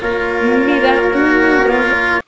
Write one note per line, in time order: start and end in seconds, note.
0.00 2.21 A#3
0.00 1.11 F4
0.00 2.21 A#4
0.00 2.21 C#5
1.13 1.68 F#4
1.69 2.21 F4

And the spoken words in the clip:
me da un horror,